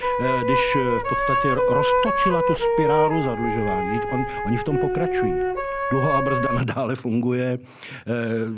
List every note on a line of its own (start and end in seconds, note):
0.00 1.03 B4
1.03 1.55 C#5
1.56 2.05 B4
2.05 2.30 C#5
2.30 2.56 B4
2.59 3.09 A#4
3.09 4.64 G#4
4.66 5.55 F#4
5.55 6.59 C#5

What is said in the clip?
eh, když v podstatě roztočila tu spirálu zadlužování. On, oni v tom pokračují. Dluhová brzda nadále funguje, eh,